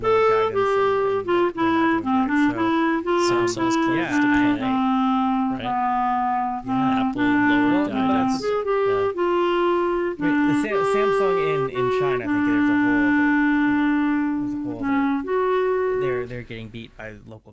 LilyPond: \new Staff \with { instrumentName = "clarinet" } { \time 4/4 \tempo 4 = 118 a'4 g'4. f'8 e'4 | c'8 d'8 e'4 f'4 e'4 | d'4 c'2 b4~ | b4 c'4 d'4. c'8~ |
c'8 gis'8 g'4 f'2 | d'4 g'2 fis'4 | d'1~ | d'4 cis'4 fis'2 | }